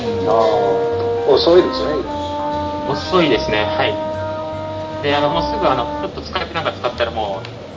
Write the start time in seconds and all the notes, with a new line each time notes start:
0.00 A#3
1.53 C4
2.03 D4
3.04 D#4
5.09 D4